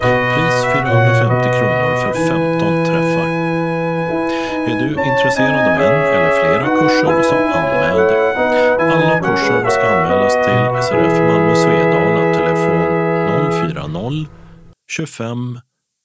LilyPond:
<<
  \new Staff \with { instrumentName = "trumpet" } { \time 4/4 \tempo 4 = 140 dis''4. e''8 fis''4 dis''4~ | dis''4 gis''2.~ | gis''2.~ gis''8 a''8~ | a''8 gis''4 e''2 fis''8~ |
fis''8 gis''2 fis''4.~ | fis''8 gis''4 fis''4 e''4 dis''8~ | dis''4 e''2.~ | e''1 | }
  \new Staff \with { instrumentName = "horn" } { \time 4/4 b'2 cis''4 b'4~ | b'1~ | b'2.~ b'8 cis''8~ | cis''8 dis''4 cis''2 b'8~ |
b'4. cis''2 b'8~ | b'4. ais'8 b'8 cis''4 b'8~ | b'1~ | b'1 | }
  \new Staff \with { instrumentName = "trombone" } { \time 4/4 fis'1~ | fis'4 e'2.~ | e'1~ | e'8 dis'4 gis'2 fis'8~ |
fis'8 e'2. dis'8~ | dis'8 e'8 dis'8 cis'4 fis'4.~ | fis'4. gis'2~ gis'8~ | gis'1 | }
  \new Staff \with { instrumentName = "tuba" } { \time 4/4 b,2 ais,4 b,4~ | b,4 e2.~ | e4. e'4 dis'4 cis'8~ | cis'8 c'4 cis'2 dis'8~ |
dis'8 e'8 dis'8 cis'8 b8 a4 b8~ | b8 e4 fis8 gis8 ais4 b8~ | b8 b,4 e2~ e8~ | e1 | }
>>